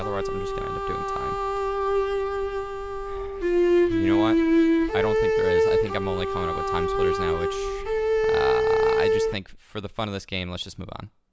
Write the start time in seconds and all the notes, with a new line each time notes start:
0.00 G4
3.41 F4
3.90 E4
4.89 A4
5.88 G4
7.85 A4